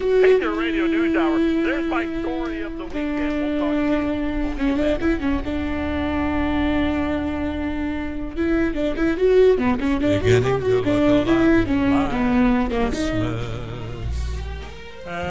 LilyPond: \new Staff \with { instrumentName = "viola" } { \time 4/4 \tempo 4 = 144 fis'4 e'2.~ | e'2. d'4~ | d'2. cis'8 d'8 | e'8 cis'8 d'2.~ |
d'1 | e'4 d'8 e'8 fis'4 b8 cis'8 | d'8 fis'8 g'8 fis'8 d'4 e'4 | cis'4 b4. ais8 dis'4 | }